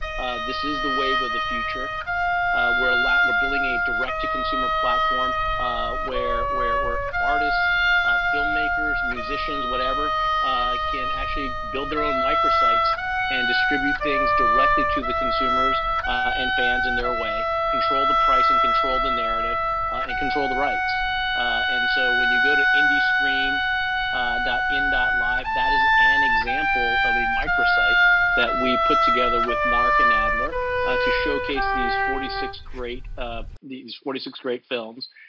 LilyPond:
\new Staff \with { instrumentName = "oboe" } { \time 4/4 \tempo 4 = 59 dis''2 f''2 | dis''2 cis''4 f''4~ | f''4 dis''2~ dis''8. e''16~ | e''8. fis''4 d''4 e''4 fis''16~ |
fis''8. e''2. fis''16~ | fis''1~ | fis''4 a''4 g''4 f''4 | e''4 d''4 b'4 g'4 | }